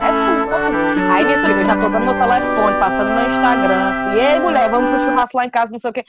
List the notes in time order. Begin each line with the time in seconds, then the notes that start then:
0.00 A3 C#4 E4 A4
0.45 D3 D4 F#4
0.71 E3 G4
0.95 F#3 A4
1.19 D3
1.42 G3 B4
1.67 G4
1.76 F#4
1.90 G2 G4
2.15 C5
2.36 B2 D5
2.84 C3 C4 E5
4.29 C4
4.73 B3 D4 G5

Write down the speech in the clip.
É tu, só tu. Aí, minha filha, eu já tô dando meu telefone, passando meu Instagram, Instagram. E ei, mulher, vamos pro churrasco lá em casa, não sei o quê.